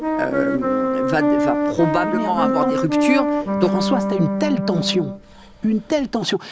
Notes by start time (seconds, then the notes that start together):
0.00 D#4
0.30 C#4
0.60 C4
1.17 D4
1.76 D#4
2.34 C4
2.88 D4
3.45 G3